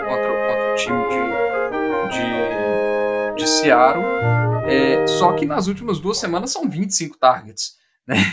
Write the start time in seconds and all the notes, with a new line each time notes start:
0.00 G#3 G#4 C5 D#5
0.86 C#4 F4 G#4 F5
1.09 C4
1.30 A#3 A#4 C#5
1.49 G#4 C5
1.70 D#4 G4 A#4 G5
1.89 C#4 F4
2.10 C4 D#4 D#5
2.32 A#3 C#5
2.49 G#3 C5 G#5
3.34 D#4 A#4 G5
3.76 A#3 F5
4.01 C4
4.20 A#2 D4
4.39 G#4
4.51 D#5
4.61 D#3 A#3 G4